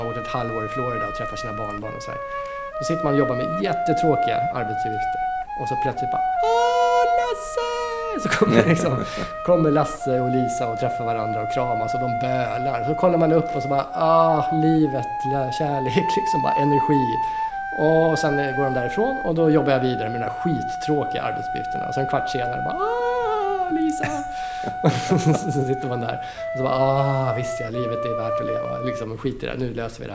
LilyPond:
\new Staff \with { instrumentName = "flute" } { \time 4/4 \tempo 4 = 66 dis''2 cis''4 dis''4 | f''4 fis''4 gis''8 fis''8 f''4 | dis''2. f''4~ | f''2.~ f''16 fis''8.~ |
fis''16 gis''4 a''2 g''8.~ | g''4~ g''16 fis''2~ fis''8.~ | fis''1~ | fis''4 e''4. d''4. | }